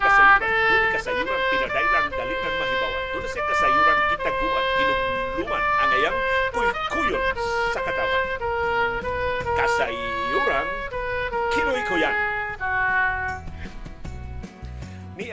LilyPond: \new Staff \with { instrumentName = "oboe" } { \time 4/4 \tempo 4 = 143 g'4 a'4. b'8 c''4 | d''4 c''2. | d''2 c''2~ | c''4 d''4. c''4 ais'8 |
dis''8 d''8 c''8 ais'4 c''4. | ais'4. b'4 ais'4 cis''8~ | cis''2 b'4 ais'4 | gis'2 fis'2 | }